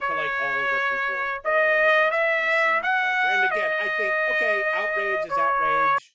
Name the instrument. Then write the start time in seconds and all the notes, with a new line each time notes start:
trumpet
0.00 C#5
1.44 D#5
2.10 E5
2.82 F#5
3.51 D#5
5.29 C#5